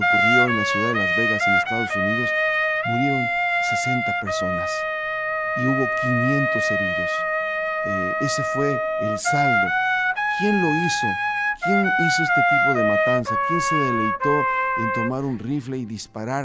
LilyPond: \new Staff \with { instrumentName = "trumpet" } { \time 4/4 \tempo 4 = 127 f''4 cis''4 dis''4 f''8 fis''8 | dis''2 f''2~ | f''4 dis''2.~ | dis''1~ |
dis''2.~ dis''8 f''8~ | f''8 fis''4 gis''2~ gis''8~ | gis''8 f''8 fis''4 f''4 dis''4 | cis''2 c''2 | }